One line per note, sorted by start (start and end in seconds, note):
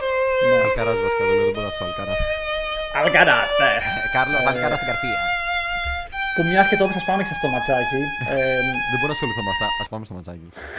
0.00 0.76 C5
0.77 1.53 A#4
1.54 3.03 D#5
3.03 3.79 D5
3.79 4.54 G5
4.54 6.06 F5
6.12 6.84 G5
6.84 8.36 G#5
8.36 8.73 G5
8.73 9.10 G#5
9.10 9.86 A#5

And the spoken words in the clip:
Ναι. Αλκαράς βασικά το λέω, δεν μπορώ αυτό. Αλκαράθ. Αλκαράθ. Ε, Κάρλος Αλκαράθ Καρφία. Που μιας και τώρα ας πάμε και σε αυτό το ματσάκι. ε, Δεν μπορώ να ασχοληθώ με αυτά. Α πάμε στο ματσάκι.